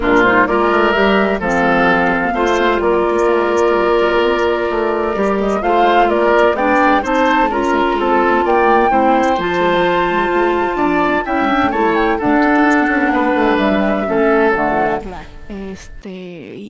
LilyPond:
<<
  \new Staff \with { instrumentName = "flute" } { \time 4/4 \tempo 4 = 128 ais'8 c''8 d''4 e''4 f''4~ | f''2 d''2~ | d''2.~ d''8 dis''8 | f''4 d''4 g''4 a''4 |
ais''4 a''4 g''2 | a''1 | g''4 a''8 g''8 fis''2~ | fis''4 e''2 fis''4 | }
  \new Staff \with { instrumentName = "oboe" } { \time 4/4 f'4 ais'2 a'4~ | a'4 c''4 ais'2~ | ais'1 | c''4 ais'4 d''4 c''4 |
ais'4 a'4 d''4 c''4~ | c''2. d''4 | e''4 cis''4 a'2 | b'2 a'2 | }
  \new Staff \with { instrumentName = "clarinet" } { \time 4/4 d'8 dis'8 f'4 g'4 c'4~ | c'4 f'2.~ | f'2. g'4 | f'2 d'4 dis'4 |
f'2. e'4 | f'1 | e'8 d'8 e'4 d'2~ | d'2 cis'4 a4 | }
  \new Staff \with { instrumentName = "bassoon" } { \time 4/4 ais,4 ais8 a8 g4 f4~ | f4 a4 ais2~ | ais2 a4 g4 | a4 ais4 b4 c'4 |
cis'4 c'4 ais4 c'4 | f2 f'4 d'4 | cis'4 a4 d'4. cis'8 | b8 a8 g4 a4 d4 | }
>>